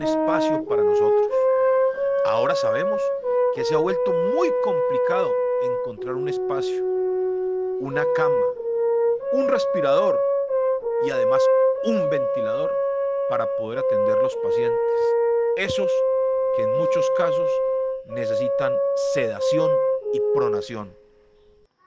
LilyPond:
\new Staff \with { instrumentName = "horn" } { \time 4/4 \tempo 4 = 93 dis'4 gis'4 c''4 cis''4~ | cis''4 b'8 ais'8 b'2~ | b'4~ b'16 fis'2~ fis'8.~ | fis'16 b'4 ais'4 cis''4.~ cis''16~ |
cis''16 c''8 ais'8 c''4 cis''4.~ cis''16~ | cis''4~ cis''16 c''4 ais'4.~ ais'16~ | ais'16 c''2.~ c''8. | cis''2 c''4 gis'4 | }